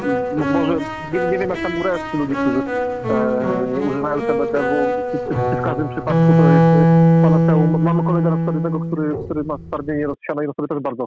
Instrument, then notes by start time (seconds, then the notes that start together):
double bass
0.00 B3
0.40 C#4
0.77 D#4
1.12 B3
1.54 E4
1.92 D#4
2.32 C#4
2.66 B3
3.04 A3
3.42 F#3
3.80 G#3
4.18 A#3
4.57 B3
5.34 B2
6.09 E3